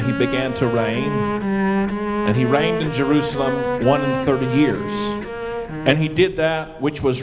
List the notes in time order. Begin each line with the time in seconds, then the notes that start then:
0.00 C#4
0.45 A#3
0.94 G#3
1.41 G3
1.89 G#3
2.34 A3
2.86 A#3
3.33 B3
3.82 C4
4.27 A#3
4.75 G#3
5.23 A#3
5.68 D#3